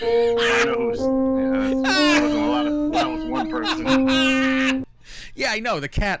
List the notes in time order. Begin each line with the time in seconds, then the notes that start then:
0.00 A#3
0.98 C4
1.94 D4
2.89 D#4
3.83 C4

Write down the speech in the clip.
I know who's. Yeah, that's, that wasn't a lot of. That was one person. yeah, I know the cat.